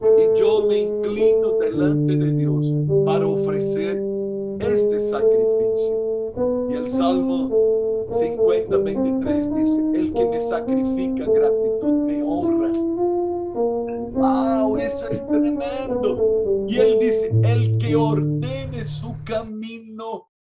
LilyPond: \new Staff \with { instrumentName = "tuba" } { \time 4/4 \tempo 4 = 104 a4 gis4 a4 d4~ | d4 g2. | gis4 a2 b4 | c'4 a4 ais8 a8 g8 c'8 |
d'8 dis'4 ais4 c'4 a8~ | a8 d'4 e'4 f'4 ais8~ | ais8 c'4 cis'4 d'8 cis'8 b8 | a8 g8 a4 a,4 d4 | }